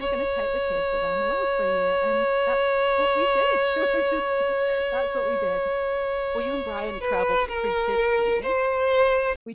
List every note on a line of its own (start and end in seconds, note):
0.00 7.01 C#5
7.01 7.47 B4
7.48 8.42 A#4
8.42 9.36 C5